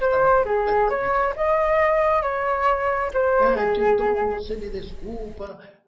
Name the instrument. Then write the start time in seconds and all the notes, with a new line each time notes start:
flute
0.00 C5
0.45 G#4
0.89 C#5
1.36 D#5
2.22 C#5
3.13 C5
3.56 G#4